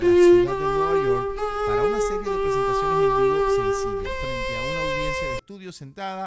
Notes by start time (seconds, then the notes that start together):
0.02 F4
0.47 G4
1.37 G#4
2.25 G4
4.05 C5